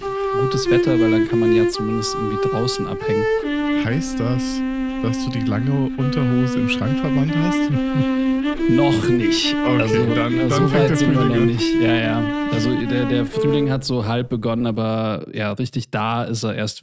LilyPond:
\new Staff \with { instrumentName = "viola" } { \time 4/4 \tempo 4 = 140 g'4. f'8 e'4 f'4 | g'2. a'4 | d'4 c'2.~ | c'2 b2 |
c'4 d'4 c'4.~ c'16 d'16 | e'4 f'8 e'8 d'4 a'8 d'8 | e'8 g'8 a'8 d'8 g'8 f'8 e'4 | d'2 cis'4 a4 | }